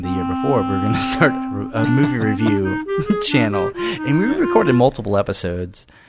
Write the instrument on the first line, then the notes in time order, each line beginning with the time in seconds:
clarinet
0.00 C4
1.73 D4
2.17 C4
2.37 D4
2.61 D#4
2.85 G4
3.04 G#4
3.27 D4
3.49 G4
3.74 F4
3.94 D#4
4.38 F4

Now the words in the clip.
the year before, we were going to start a, a movie review channel, and we recorded multiple episodes.